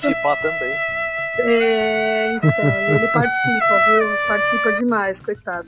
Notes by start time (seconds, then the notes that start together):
0.02 E5
1.59 F#5
2.41 E5
3.22 F#5
3.60 E5
4.00 D5